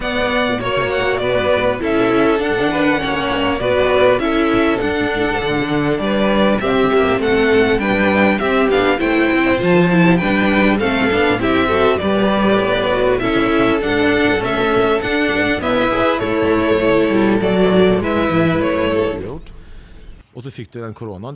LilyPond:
<<
  \new Staff \with { instrumentName = "violin" } { \time 4/4 \tempo 4 = 100 fis''4 cis''8 fis''8 d''4 e''4 | fis''2 d''4 e''4 | fis''2 d''4 e''4 | fis''4 g''4 e''8 f''8 g''4 |
a''4 g''4 f''4 e''4 | d''2 e''4 fis''4 | e''4 fis''4 e''4 cis''4~ | cis''4 d''4 e''4 cis''4 | }
  \new Staff \with { instrumentName = "violin" } { \time 4/4 d''4 cis''4 b'4 a'4~ | a'8 b'8 cis''4 b'4 a'4~ | a'2 b'4 g'4 | a'4 b'4 g'4 c''4~ |
c''4 b'4 a'4 g'8 a'8 | b'2 a'2~ | a'2 b'4 e'4 | a'2 b'4. a'8 | }
  \new Staff \with { instrumentName = "viola" } { \time 4/4 b4 fis'2 e'4 | d'4 cis'4 fis'4 e'4 | d'2. c'4~ | c'4 d'4 c'8 d'8 e'4 |
f'8 e'8 d'4 c'8 d'8 e'8 fis'8 | g'4. fis'8 e'4 d'4 | a4 d'4 b8 gis'8 a'4 | e'4 fis'4 e'2 | }
  \new Staff \with { instrumentName = "cello" } { \time 4/4 b4 ais4 b4 cis'4 | d'4 ais4 b4 cis'4 | d'4 d4 g4 c'8 ais8 | a4 g4 c'8 b8 a8 c'8 |
f4 g4 a8 b8 c'4 | g4 b4 cis'4 d'4 | cis'4 d'4 e'4 a4~ | a8 g8 fis4 gis8 e8 a4 | }
>>